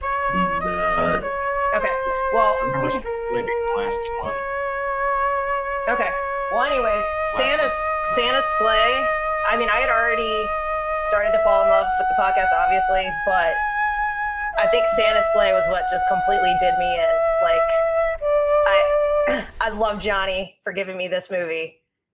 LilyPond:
\new Staff \with { instrumentName = "flute" } { \time 4/4 \tempo 4 = 99 cis''4 dis''4 cis''4 c''4~ | c''4 ais'2 cis''4~ | cis''2. dis''4~ | dis''1~ |
dis''2~ dis''8 e''4 fis''8~ | fis''4. gis''2~ gis''8 | e''2 fis''2 | e''2 d''2 | }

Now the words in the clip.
no. Okay. Well, I remember Sleeping the last one. Okay. Well, anyways, Santa's Santa's Slay. I mean, I had already started to fall in love with the podcast, obviously, but I think Santa Slay was what just completely did me in. Like, I I love Johnny for giving me this movie.